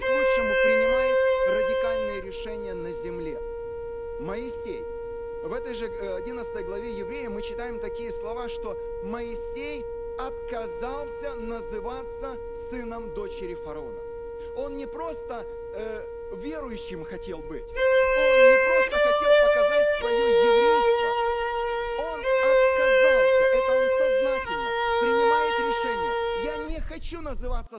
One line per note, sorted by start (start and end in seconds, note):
0.00 2.22 C5
2.23 17.76 A#4
17.76 18.87 C5
18.91 20.01 D5
20.01 22.23 A#4
22.23 24.44 C5
24.44 26.67 A#4